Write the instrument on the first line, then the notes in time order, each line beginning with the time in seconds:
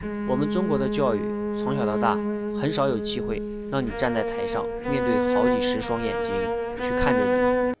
cello
0.02 G#3
3.89 A#3
4.83 B3
5.80 A#3
6.78 B3